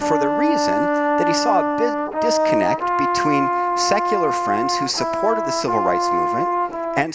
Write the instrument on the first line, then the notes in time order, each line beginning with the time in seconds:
trombone
0.00 D4
2.12 D#4
2.80 F4
4.96 E4
5.66 F4
6.71 E4